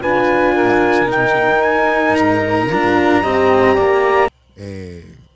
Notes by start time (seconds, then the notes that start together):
0.00 D4 F4 B4 G#5
0.54 A#4
1.06 D#4 G5
1.61 G#5
2.15 A#5
2.69 D4 F4
3.21 C4 G4 D#5
3.74 A#3 D5